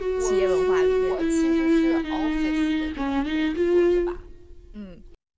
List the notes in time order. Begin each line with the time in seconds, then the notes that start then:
0.00 F#4
1.18 E4
2.04 D#4
2.97 C#4
3.25 D#4
3.55 F4